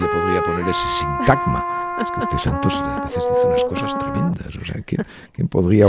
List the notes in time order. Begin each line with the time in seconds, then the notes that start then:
0.00 G#4
0.60 F4
2.49 C#4
3.10 B3
3.70 C#4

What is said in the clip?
le podría poner ese sintagma? Es que usted Santos a veces dice unas cosas tremendas, o sea, ¿quién, quién podría